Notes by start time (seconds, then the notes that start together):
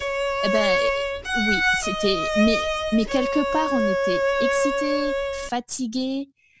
0.00 C#5
1.24 F#5
1.82 D#5
3.08 C#5